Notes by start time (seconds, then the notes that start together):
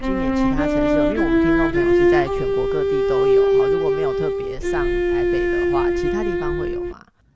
0.00 C4
0.57 D4
1.15 E4
1.73 F4
2.26 G4
4.62 F4